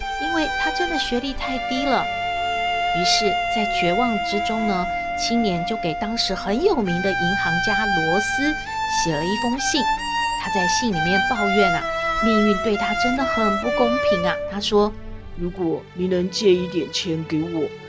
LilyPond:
\new Staff \with { instrumentName = "violin" } { \time 4/4 \tempo 4 = 132 g''2. f''4~ | f''1~ | f''1~ | f''2. g''4~ |
g''2. a''4 | ais''4 g''8 a''8 ais''4 a''4 | g''4 f''4 e''2 | f''4 e''4 d''2 | }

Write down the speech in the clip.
因为他真的学历太低了。于是，在绝望之中呢，青年就给当时很有名的银行家罗斯写了一封信。他在信里面抱怨啊，命运对他真的很不公平啊。他说：“如果你能借一点钱给我，